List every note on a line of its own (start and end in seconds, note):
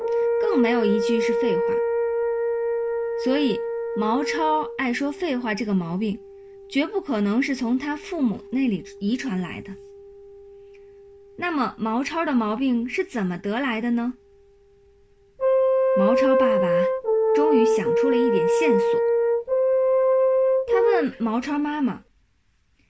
0.00 4.86 A#4
4.86 15.39 G4
15.39 17.01 C5
17.04 17.83 A4
17.83 19.45 A#4
19.47 20.67 C5
20.67 21.08 A#4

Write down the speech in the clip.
更没有一句是废话，所以毛超爱说废话这个毛病，绝不可能是从他父母那里遗传来的。那么毛超的毛病是怎么得来的呢？毛超爸爸终于想出了一点线索。他问毛超妈妈